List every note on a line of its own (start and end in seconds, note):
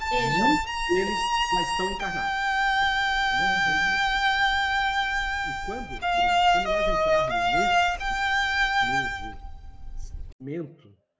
0.00 0.66 A5
0.66 1.99 A#5
1.99 5.99 G5
6.01 6.65 F5
6.65 7.30 D#5
7.30 7.97 F5
7.99 9.33 G5